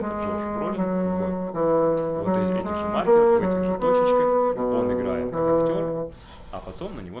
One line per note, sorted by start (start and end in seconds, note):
0.00 0.76 G#3
0.76 1.52 F#3
1.53 2.24 E3
2.24 2.62 F#3
2.63 3.01 G#3
3.05 3.40 A#3
3.40 3.78 F#3
3.78 4.54 B3
4.54 5.30 B2
5.31 6.07 E3